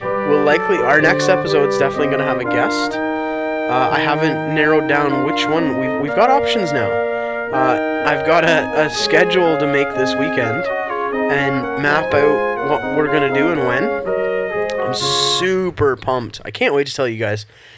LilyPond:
<<
  \new Staff \with { instrumentName = "trumpet" } { \time 4/4 \tempo 4 = 124 d''1 | dis''4 f''4 g''2~ | g''2~ g''8 f''4 dis''8~ | dis''8 f''2. g''8~ |
g''4. gis''2 f''8~ | f''8 gis''4 f''8 dis''8 cis''8 dis''8 f''8 | fis''8 gis''4. fis''4 f''4 | fis''8 f''8 dis''2 cis''4 | }
  \new Staff \with { instrumentName = "horn" } { \time 4/4 b'4 a'8 b'8 c''4 b'4 | c''4 ais'2.~ | ais'1 | a'8 d''2. dis''8~ |
dis''2~ dis''8 cis''8 c''8 cis''8~ | cis''8 dis''4 cis''4 gis'4. | ais'8 c''4. cis''8 gis'4. | cis''2 c''4 gis'4 | }
  \new Staff \with { instrumentName = "trombone" } { \time 4/4 g'4 a'4 g'8 fis'8 g'4~ | g'4 f'4 dis'2~ | dis'2~ dis'8 f'4 dis'8~ | dis'8 ais'2.~ ais'8~ |
ais'4. dis'4 gis'4.~ | gis'2 fis'8 f'8 dis'8 cis'8~ | cis'8 dis'8 f'4. dis'8 f'8 dis'8 | cis'4 ais'4 gis'8 fis'8 f'4 | }
  \new Staff \with { instrumentName = "tuba" } { \time 4/4 g4 fis4 d4 g4 | c'4 d'4 dis'2 | dis4. dis'4 d'4 c'8~ | c'8 ais2. dis'8~ |
dis'8 cis'4 c'8 ais8 gis4 cis'8~ | cis'8 c'4 cis'4. c'8 cis'8 | ais8 fis8 gis4 ais8 c'8 cis'8 c'8 | ais8 gis8 fis4 gis4 cis4 | }
>>